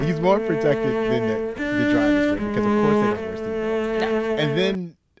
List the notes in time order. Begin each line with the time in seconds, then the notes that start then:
0.00 A3
1.58 D4
2.38 G#3
3.16 A3